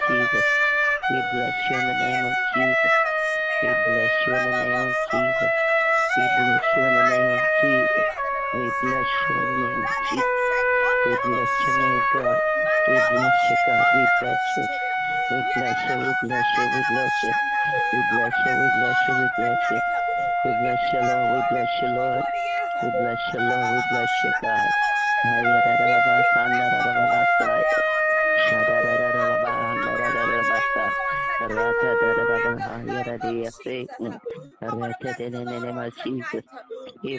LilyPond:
\new Staff \with { instrumentName = "trumpet" } { \time 4/4 \tempo 4 = 59 d''4 fis''4. e''8 dis''4~ | dis''4 e''4 fis''8 e''8 dis''4 | cis''2 b'4 cis''4 | dis''4 f''4 fis''2 |
gis''2 fis''4 f''4~ | f''2. fis''4 | gis''4 f''4 fis''8 f''8 dis''4~ | dis''4 cis''2 ais'4 | }